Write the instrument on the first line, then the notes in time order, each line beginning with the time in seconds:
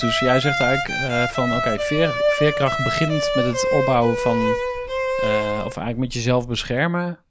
violin
0.00 E5
0.41 F5
0.88 G5
1.09 F5
1.34 E5
1.77 D5
2.65 E5
3.09 D5
3.53 C5
4.01 B4
4.87 C5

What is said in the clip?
Dus jij zegt eigenlijk uh, van oké, okay, veer, veerkracht begint met het opbouwen van of eigenlijk met jezelf beschermen.